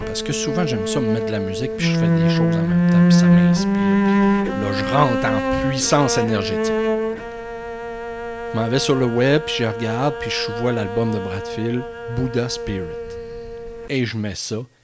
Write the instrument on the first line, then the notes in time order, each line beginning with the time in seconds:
cello
0.00 A3
1.79 E3
2.67 F3
3.56 G3
4.47 C4
5.84 A#3
6.27 A3
7.18 A#3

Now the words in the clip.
Parce que souvent, j'aime ça, me mettre de la musique, puis je fais des choses en même temps, puis ça m'inspire. Puis là, je rentre en puissance énergétique. Je m'en vais sur le web, puis je regarde, puis je vois l'album de Bradfield, Buddha Spirit. Et je mets ça.